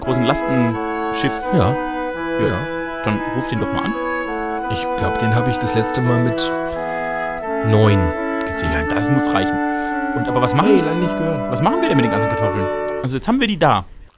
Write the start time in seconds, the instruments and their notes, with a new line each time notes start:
0.00 bassoon C#4, clarinet E4, oboe G#4, flute E5
0.38 bassoon B3
0.70 bassoon A3, oboe C#5, flute F#5
1.41 bassoon B3, clarinet D#4, oboe B4
2.12 bassoon E3, clarinet E4, flute G#5
2.84 bassoon E4
3.16 bassoon D#4
3.52 bassoon C#4, oboe C#5
3.91 bassoon B3
4.25 bassoon A3, flute F#5
4.61 bassoon B3, oboe B4
4.98 bassoon A3
5.28 bassoon B3, clarinet D#4
5.65 oboe A4
6.02 bassoon E3, clarinet E4, flute E5
6.35 oboe F#4
6.73 clarinet B3, oboe G#4
7.41 bassoon A3, clarinet C#4, oboe A4
7.79 bassoon B3, clarinet D4
8.13 bassoon C#4, clarinet E4
8.49 bassoon A3, clarinet C#4
8.83 clarinet D4, bassoon D4, flute F#5
9.89 bassoon C#4
10.26 bassoon B3, oboe B4
10.59 bassoon A3
10.97 bassoon G3, flute E5
11.66 bassoon A3, clarinet C#4, oboe A4
12.00 flute D5
12.36 bassoon D3, clarinet F#4